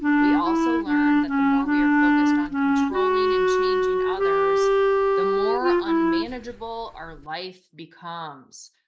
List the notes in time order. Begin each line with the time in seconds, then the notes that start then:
0.00 D4
0.41 E4
0.84 D4
1.25 C#4
1.64 D4
2.49 C#4
2.91 F#4
4.17 G4
5.61 F4
5.83 E4